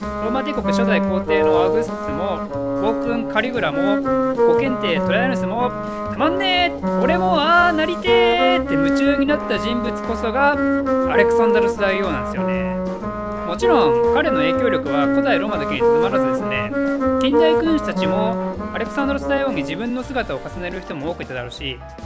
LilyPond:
\new Staff \with { instrumentName = "bassoon" } { \time 4/4 \tempo 4 = 97 gis4 g4 dis4 gis4 | cis2 cis'8 c'8 ais8 gis8 | fis4 gis4 cis4 fis4 | gis4 ais8 c'8 cis'4 gis4~ |
gis4 cis'8 c'8 ais4 gis4 | fis4 gis4 ais4 c'4 | cis'4 gis8 ais8 c'8 gis8 cis'8 c'8 | ais8 gis8 fis4 gis4 cis4 | }